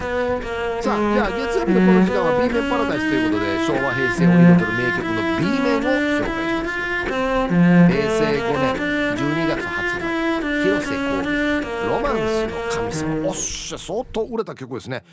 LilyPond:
\new Staff \with { instrumentName = "cello" } { \time 4/4 \tempo 4 = 144 b4 ais4 gis4 ais4 | fis4 b4 cis'4 dis'4 | e'4 f'4 f4 f'4 | e'4 cis'4 d'4 e'4 |
f'4 c'4 f4 a4 | ais8 c'8 d'4 e'4 f'4 | e'4 d'4 cis'4 d'4 | ais4 a4 ais4 dis4 | }